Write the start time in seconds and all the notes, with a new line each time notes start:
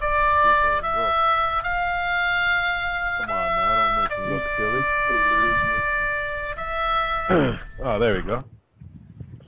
0.00 D5
0.82 E5
1.63 F5
3.27 E5
4.09 D5
6.56 E5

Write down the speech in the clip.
Let's see if it'll go. Come on now, don't make me look silly. It's so weird, man. oh, there we go.